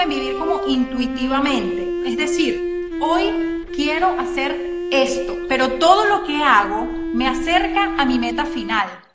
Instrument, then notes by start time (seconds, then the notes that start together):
viola
0.00 G4
0.74 C4
1.48 F4
2.90 E4
3.68 F4
6.60 E4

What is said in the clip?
en vivir como intuitivamente. Es decir, hoy quiero hacer esto, pero todo lo que hago me acerca a mi meta final.